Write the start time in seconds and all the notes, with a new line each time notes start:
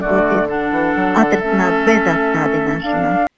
0.00 D3 A3 F#4 D5
0.47 D4 A4 F#5
0.70 E3
0.95 F#3
1.18 D3
1.39 A3 C#4 E5
2.82 D4 F5